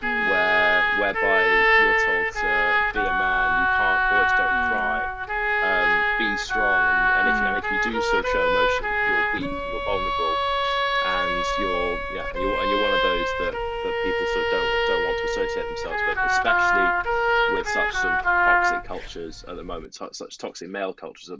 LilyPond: \new Staff \with { instrumentName = "oboe" } { \time 4/4 \tempo 4 = 102 gis'2 a'2 | gis'4 fis'2.~ | fis'4 gis'2 fis'4~ | fis'4 gis'8 ais'8 b'4 gis'4 |
cis''1~ | cis''4 c''2 ais'4~ | ais'2. gis'8 fis'8 | f'4 ais'4 gis'8 fis'8 f'4 | }